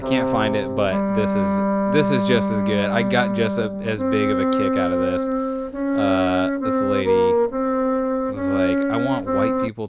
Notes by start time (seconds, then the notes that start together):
0.00 C3
0.89 G3
3.96 C4
5.72 C#4
6.60 C4
7.04 A#3
7.51 C4
8.34 C#4
9.25 C4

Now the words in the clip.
can't find it, but this is this is just as good. I got just a, as big of a kick out of this. Uh, this lady was like, I want white people